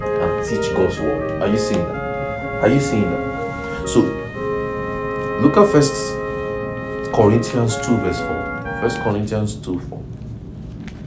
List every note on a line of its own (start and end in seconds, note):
0.00 0.49 G#3
0.00 0.46 G#4
0.00 0.48 C5
0.00 1.92 D#5
0.46 0.96 G3
0.46 0.94 A#4
0.46 0.71 A#4
0.71 0.95 C5
0.95 1.44 D#3
0.95 1.19 G#4
0.95 1.43 C#5
1.19 1.43 G4
1.43 1.92 G#3
1.43 2.39 G#4
1.43 1.92 C5
1.92 2.40 C#3
1.92 2.41 C#5
1.92 3.83 F5
2.40 2.88 C#4
2.40 4.32 C#4
2.40 3.36 G#4
2.88 3.36 C4
3.36 3.81 A#3
3.36 4.32 A#4
3.81 4.29 F#3
3.81 7.67 D#5
4.32 7.69 G#3
4.32 7.68 C4
4.32 8.64 G#4
7.68 8.17 C#4
7.68 9.11 C#4
7.68 8.64 F5
8.17 8.64 B3
8.64 9.11 A#3
8.64 9.11 A#4
8.64 9.11 G5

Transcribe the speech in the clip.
and teach God's word. Are you seeing that? Are you seeing that? So look at first Corinthians 2, verse 4. First Corinthians 2 4.